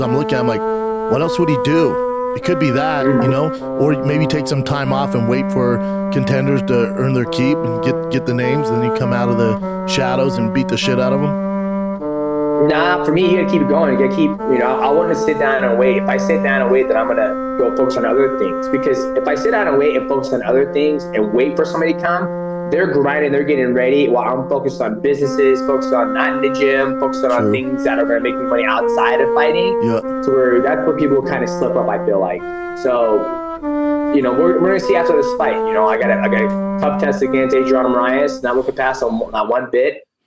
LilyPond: \new Staff \with { instrumentName = "bassoon" } { \time 4/4 \tempo 4 = 50 a4 b4 c'4 c4 | g2 e4 a8 g8 | fis4 g4 d4 g4 | a4 g4 c'2~ |
c'4 f2.~ | f4 c'2 cis'8 c'8 | ais4 c'4 f4 f'8 e'8 | d'8 c'8 b8 a8 g4 c'4 | }